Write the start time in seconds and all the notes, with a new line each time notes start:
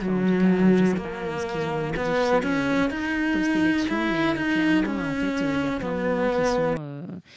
0.00 F#3
0.96 A#3
1.96 B3
2.42 C#4
2.90 D#4
3.88 E4
4.35 D#4
4.85 C#4
5.81 B3